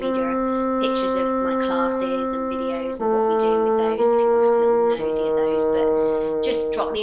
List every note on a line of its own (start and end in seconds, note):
0.00 2.98 C4
2.98 3.96 A3
3.96 4.96 A#3
4.97 6.97 D#3